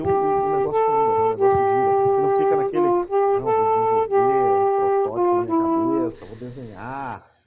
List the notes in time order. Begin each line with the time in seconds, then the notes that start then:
0.00 G4
0.69 A4
1.35 G4
2.70 F4
3.07 G4
3.42 A4
4.07 G4
5.12 F4
5.45 E4